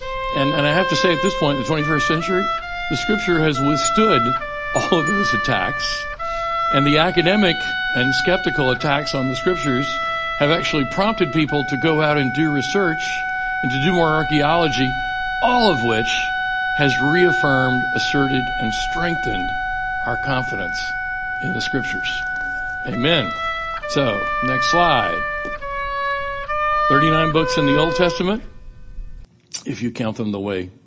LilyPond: \new Staff \with { instrumentName = "oboe" } { \time 4/4 \tempo 4 = 68 c''2 d''8 e''8 f''4 | e''4 d''2 e''4 | fis''2 e''2~ | e''4 fis''2.~ |
fis''1~ | fis''1~ | fis''2 e''4 d''4~ | d''4 cis''4 d''4 b'4 | }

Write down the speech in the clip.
And, and I have to say at this point in the 21st century, the scripture has withstood all of those attacks. And the academic and skeptical attacks on the scriptures have actually prompted people to go out and do research and to do more archaeology, all of which has reaffirmed, asserted, and strengthened our confidence in the scriptures. Amen. So, next slide. 39 books in the Old Testament, if you count them the way